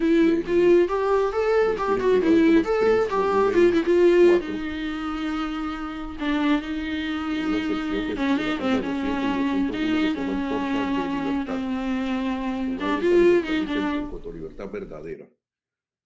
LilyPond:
\new Staff \with { instrumentName = "viola" } { \time 4/4 \tempo 4 = 136 e'4 f'4 g'4 a'4 | g'8 fis'8 e'4 a'4 g'4 | f'8 e'16 f'4~ f'16 dis'2~ | dis'2 d'4 dis'4~ |
dis'2~ dis'8 cis'8 dis'8 c'8 | cis'2 dis'4 cis'4~ | cis'2 c'2~ | c'4 d'8 f'4 dis'8 d'4 | }